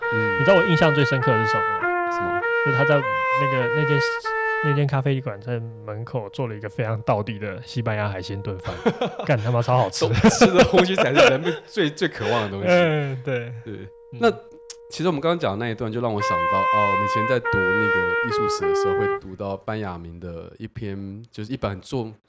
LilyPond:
\new Staff \with { instrumentName = "trumpet" } { \time 4/4 \tempo 4 = 100 ais'2 a'4 f'4 | ais'4 c''4 ais'4 a'4 | ais'1~ | ais'1~ |
ais'1~ | ais'1~ | ais'2. c''4~ | c''4 ais'4. gis'8 g'4 | }